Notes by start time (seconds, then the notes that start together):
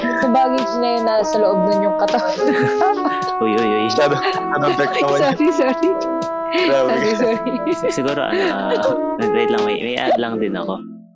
0.00 E4
1.23 D#4
2.37 G#4
2.96 F#4
5.34 E4
8.60 D#4
9.19 G#4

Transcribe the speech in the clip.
Sa baggage na yun, nasa loob nun yung katawan. Uy, uy, uy. Back naman. sorry, sorry. Grabe. Sorry, sorry. Siguro, ano, ah, wait lang, may, may add lang din ako.